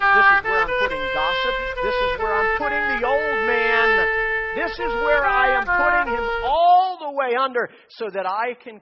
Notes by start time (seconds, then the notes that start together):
0.00 G4
0.44 A4
0.67 B4
0.89 C5
1.75 B4
2.18 A4
2.60 G#4
3.01 A4
4.78 A#4
5.22 G4
5.66 F4
6.05 A#4